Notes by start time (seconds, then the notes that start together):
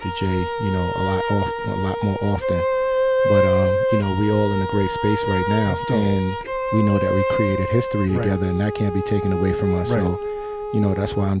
0.00 A#4
2.40 C5
4.01 A#4
6.46 C5
8.07 G#4